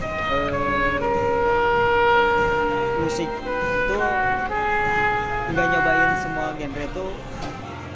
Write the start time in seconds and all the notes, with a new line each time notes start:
0.00 D#5
0.51 C#5
1.00 A#4
3.45 B4
3.98 F#4
4.49 G#4
5.54 F#4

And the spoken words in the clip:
eh, musik itu nggak nyobain semua genre tuh